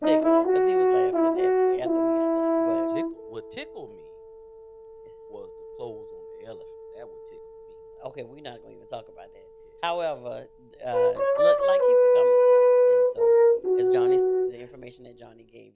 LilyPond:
\new Staff \with { instrumentName = "horn" } { \time 4/4 \tempo 4 = 132 dis'8 e'8 fis'4. e'8 fis'4 | e'2. a'4~ | a'1~ | a'1~ |
a'1~ | a'1 | b'8 cis''8 d''8 cis''8 b'2~ | b'4 ais'4 fis'2 | }